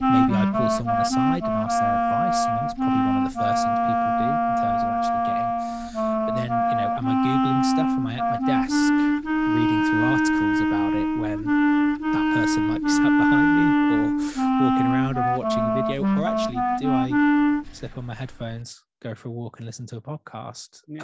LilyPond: \new Staff \with { instrumentName = "clarinet" } { \time 4/4 \tempo 4 = 109 c'8 g8 a8 ais8 c'8 a8 ais4~ | ais4 c'4 ais2~ | ais2~ ais8. a4 ais16~ | ais8. c'2 ais8 c'8 d'16~ |
d'8. dis'2.~ dis'16~ | dis'8. d'4 dis'4. d'8.~ | d'2 c'4. b8 | a4 g8 a8 b8 c'8 d'4 | }